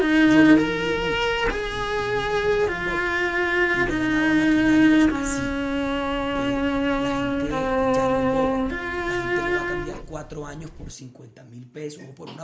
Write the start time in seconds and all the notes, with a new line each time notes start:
0.00 D#4
0.57 A#4
1.50 G#4
2.68 F4
3.89 D#4
5.10 C#4
7.50 C4
8.69 F4